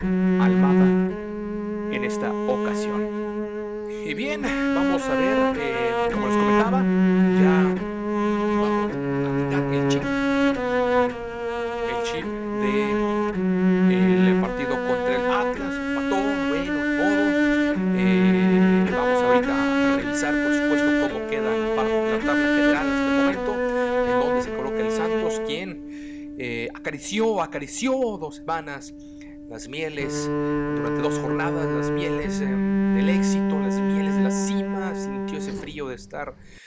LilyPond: \new Staff \with { instrumentName = "cello" } { \time 4/4 \tempo 4 = 54 fis4 gis2. | cis'8 c'8 ais8 gis8 fis4 gis4 | cis4 cis'8 b8 ais4 gis4 | fis4 b4 cis'4 d'4 |
fis4 b8 cis'8 d'4 a4 | d'8 cis'8 b4 a4 d'4~ | d'2. d4~ | d4 g2. | }